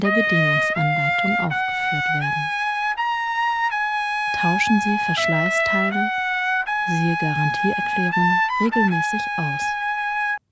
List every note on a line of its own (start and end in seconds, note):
0.03 0.74 D#5
0.74 1.48 F5
1.50 2.20 F#5
2.20 2.95 G#5
2.96 3.70 A#5
3.70 5.16 G#5
5.16 5.91 E5
5.91 6.65 F#5
6.66 8.12 G#5
8.12 8.48 A5
8.48 8.67 B5
8.71 8.90 A5
8.90 10.38 G#5